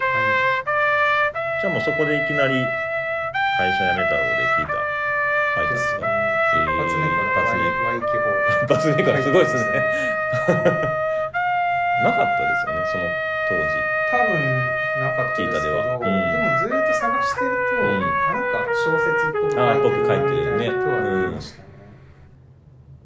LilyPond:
\new Staff \with { instrumentName = "trumpet" } { \time 4/4 \tempo 4 = 90 c''4 d''4 e''2~ | e''4 g''4 e''4 d''4~ | d''4 e''4 c''2 | d''4 dis''2.~ |
dis''4 f''2 dis''4~ | dis''1 | e''4 dis''8 cis''8 b'4 cis''8 b'8 | ais'4 gis'2 fis'4 | }